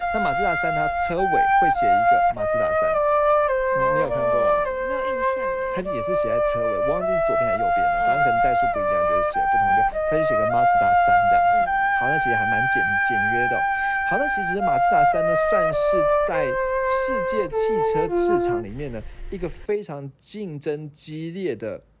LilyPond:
\new Staff \with { instrumentName = "flute" } { \time 4/4 \tempo 4 = 103 f''2 g''4 f''4 | dis''4 d''4 c''4 d''4 | c''2 d''2 | e''4 f''2 d''4 |
g''4 dis''4 f''2 | g''1~ | g''4 f''4 dis''4 d''4 | c''2 a'4 f'4 | }